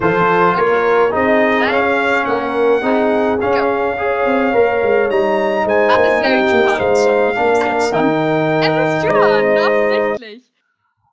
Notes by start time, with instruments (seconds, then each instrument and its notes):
0.00 tuba F3, trombone F4, horn A4, trumpet C5
0.56 tuba A#3, horn A#4, trumpet C#5
1.10 tuba C4, trombone D#4, horn G#4, trumpet D#5
1.68 tuba C#4, trombone C#4, trumpet F5
2.25 tuba A#3, horn A#4, trumpet F#5
2.81 tuba C4, trombone D#4, horn G#4
3.40 trombone C#4, tuba C#4, trumpet F5
3.97 trombone G#4, horn C#5
4.25 tuba C4
4.53 tuba A#3, trombone A#4
4.82 tuba G#3
5.10 tuba G3, trombone D#4, trumpet A#5
5.65 tuba G#3, horn C5, trumpet G#5
5.95 tuba A#3
6.23 tuba C4, horn G4, trumpet G5
6.51 tuba A#3
6.76 tuba G#3, horn C5, trumpet F5
7.34 tuba A#3, trombone D4, horn A#4
7.91 tuba D#3, trombone D#4, trumpet G5
9.06 tuba G#3, horn C5, trumpet D#5